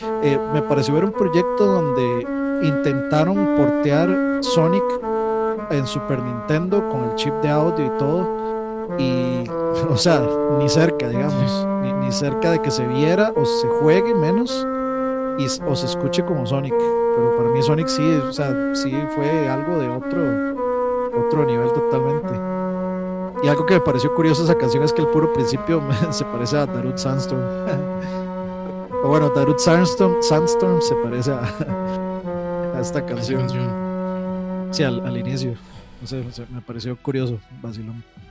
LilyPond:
\new Staff \with { instrumentName = "bassoon" } { \time 4/4 \tempo 4 = 54 a4 b4 cis'4 d'8 cis'8 | b8 a8 gis4 a2 | f8 e8 d4 g4 a4 | ais4 c'4 f4 ais4 |
c'8 cis'8 dis'4 cis'8 b8 ais4 | fis4 b4 ais4 gis4 | fis2 b4 ais4 | gis8 fis8 f4 fis2 | }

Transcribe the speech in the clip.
eh, me pareció ver un proyecto donde intentaron portear Sonic en Super Nintendo con el chip de audio y todo. Y, o sea, ni cerca, digamos, ni, ni cerca de que se viera o se juegue menos y, o se escuche como Sonic pero para mí Sonic sí, o sea, sí fue algo de otro, otro nivel totalmente. Y algo que me pareció curioso esa canción es que el puro principio se parece a Darut Sandstorm. o bueno, Darut Sandstorm, Sandstorm se parece a, esta canción. Sí, al, inicio. No sé, me pareció curioso, vacilón.